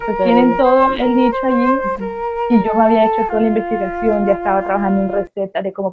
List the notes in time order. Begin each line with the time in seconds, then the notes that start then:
0.00 A#4
0.63 C5
1.00 A#4
1.32 C5
2.00 A#4
2.64 A4
3.29 F4